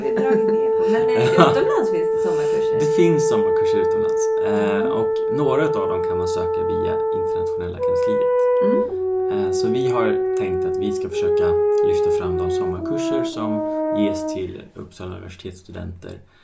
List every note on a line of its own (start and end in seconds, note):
0.00 7.78 A4
7.78 8.88 B4
8.88 11.10 F#4
11.10 12.21 G#4
12.21 12.76 F#4
12.78 13.31 E4
13.31 14.42 D#4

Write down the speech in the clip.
vi dragit ner på. Men eh, utomlands finns det sommarkurser. det finns sommarkurser utomlands. Eh, Mm. och några av dem kan man söka via internationella kansliet. Mm. Eh, Så vi har tänkt att vi ska försöka lyfta fram de sommarkurser som ges till Uppsala universitetsstudenter